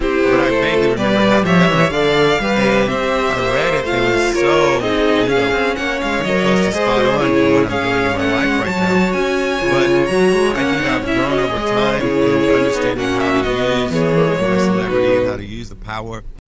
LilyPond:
<<
  \new Staff \with { instrumentName = "violin" } { \time 4/4 \tempo 4 = 125 c''2 d''4 e''4 | f''2 e''2 | f''4 cis''4 dis''4 f''4 | fis''8 f''8 dis''2 cis''4 |
f''4 fis''4 a''4 gis''4~ | gis''4 ais''4 fis''4 e''8 dis''8~ | dis''4 cis''2 fis''8 e''8 | dis''4 cis''2 b'4 | }
  \new Staff \with { instrumentName = "violin" } { \time 4/4 g'4 a'4 b'4 cis''4 | d''4 b'4 c''2~ | c''4 ais'4 gis'2 | cis''2 c''4 gis'4 |
cis''1~ | cis''1~ | cis''8 c''8 gis'2 fis'4~ | fis'4 gis'4 fis'2 | }
  \new Staff \with { instrumentName = "viola" } { \time 4/4 e'4. f'8 g'2 | a'4 g'2. | f'2 dis'4 cis'4~ | cis'4 ais'4 gis'8 fis'16 gis'16 e'4 |
gis'4 cis'4 fis'2 | f'4 fis'4 cis'8 dis'8 e'8 fis'8 | gis'4 e'4. dis'8 cis'4 | b4. ais16 gis16 ais4 dis'4 | }
  \new Staff \with { instrumentName = "cello" } { \time 4/4 c'8 b8 a4 g4 f8 e8 | d4 g4 c'4 ais4 | a4 ais4 c'4 cis'8 c'8 | ais8 gis8 fis4 gis4 cis4 |
cis'4 a8 gis8 fis4 cis'4 | cis4 fis8 gis8 ais8 c'8 cis'4 | gis4 cis4 cis'8 b8 ais4 | b4 e4 fis4 b,4 | }
>>